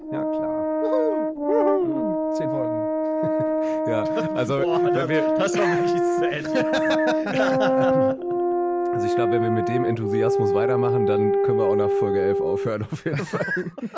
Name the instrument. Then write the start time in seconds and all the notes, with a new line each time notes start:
horn
0.00 D#4
1.35 D4
1.81 D#4
4.56 F4
5.00 D#4
5.44 F4
6.36 D#4
7.26 C4
8.18 F4
10.00 G4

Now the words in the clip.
Ja, klar. Wuhu, wuhu, zehn Folgen. ja, also Boah, das, wir, das war wirklich sad. Also ich glaube, wenn wir mit dem Enthusiasmus weitermachen, dann können wir auch nach Folge 11 aufhören auf jeden Fall.